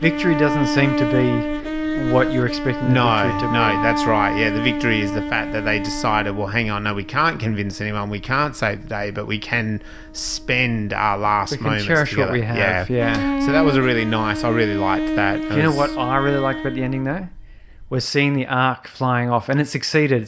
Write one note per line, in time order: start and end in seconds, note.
0.00 1.62 D4
1.64 2.45 D#4
2.45 6.50 D4
6.50 12.98 D#4
12.98 13.79 C#4
13.80 17.05 D#4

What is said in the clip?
Victory doesn't seem to be what you're expecting the No, victory to no, be. that's right. Yeah, the victory is the fact that they decided, well, hang on, no, we can't convince anyone, we can't save the day, but we can spend our last we can moments cherish together. what we have. Yeah. So that was a really nice. I really liked that. Do you know what I really liked about the ending though? Was seeing the ark flying off, and it succeeded.